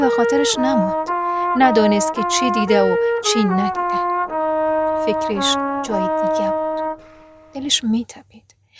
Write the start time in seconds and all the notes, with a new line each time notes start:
0.00 A#4
0.54 D#4
1.07 F4
1.61 D#4
2.15 F4
2.67 A#4
3.23 G#4
3.49 F#4
3.75 F4
4.29 D#4
5.34 C#4
5.91 D#4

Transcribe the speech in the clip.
به خاطرش نماند. ندانست که چی دیده و چی ندیده. فکرش جای دیگه بود. دلش میتپید.